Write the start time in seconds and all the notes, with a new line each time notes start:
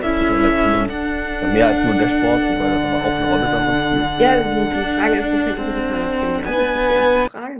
0.00 C#4 E4 A4 E5
0.87 D4 F#5
2.56 D3
4.73 D4
5.57 C4
6.44 B3 B4 G#5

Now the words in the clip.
virtueller Zwilling ist ja mehr als nur ein Dashboard, wobei das aber auch eine Rolle darin spielt. Ja, die, die Frage ist, wo fängt ein digitaler Zwilling an? Das ist die erste Frage.